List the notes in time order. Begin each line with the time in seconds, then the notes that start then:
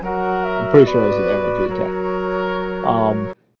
0.00 F#3 F#4 A#4 F#5
0.43 E5
0.84 B3 B4 D5
1.68 F#3 A#4 C#5